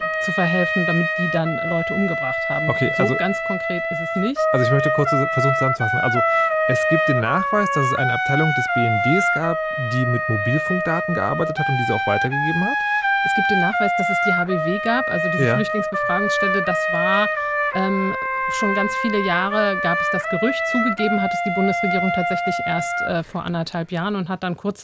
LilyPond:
\new Staff \with { instrumentName = "trumpet" } { \time 4/4 \tempo 4 = 83 dis''2 e''2~ | e''2 dis''4 e''4 | fis''8 e''8 dis''4 cis''4 fis''4 | f''4 dis''2. |
g''4 gis''4 g''4 f''4 | dis''2 d''4 dis''4 | d''8 c''2~ c''8 d''4 | e''4 f''2. | }